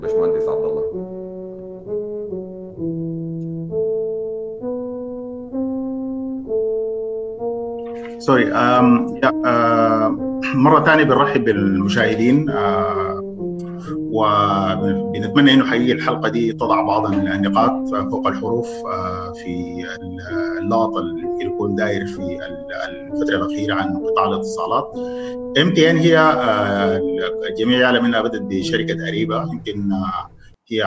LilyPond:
\new Staff \with { instrumentName = "tuba" } { \time 4/4 \tempo 4 = 65 a4 fis4 gis8 fis8 e4 | a4 b4 c'4 a4 | ais4 d'8 ais8 dis'8 d'8 c'8 ais8 | gis8 f8 ais8 gis8 g8 f8 dis4 |
ais4 dis4 dis'8 d'8 c'4 | ais2 e'4 f'4 | cis'4 d'4 a4 b4 | c'8 b8 a4 b4 e4 | }